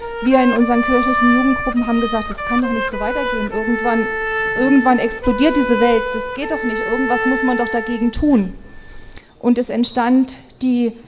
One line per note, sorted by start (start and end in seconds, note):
0.00 0.29 A#4
0.30 0.59 C5
0.59 1.75 D5
1.75 2.33 D#5
2.37 2.62 D5
2.62 2.91 C5
2.91 3.50 B4
3.50 5.22 A4
5.22 6.38 B4
6.41 8.15 A4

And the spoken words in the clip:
wir in unseren kirchlichen Jugendgruppen haben gesagt, das kann doch nicht so weitergehen. Irgendwann, irgendwann explodiert diese Welt. Das geht doch nicht. Irgendwas muss man doch dagegen tun. Und es entstand die